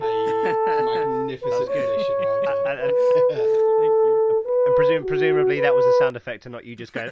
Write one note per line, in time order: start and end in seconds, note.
0.00 1.36 A4
1.41 1.66 B4
1.66 2.78 C#5
2.79 3.34 B4
3.34 4.44 A4
4.44 5.00 B4
5.01 5.56 F#4
5.56 6.10 B4